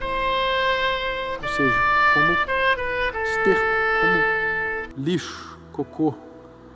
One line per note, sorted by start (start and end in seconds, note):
0.00 1.38 C5
1.42 2.47 D5
2.47 2.77 C5
2.77 3.11 B4
3.13 4.87 A4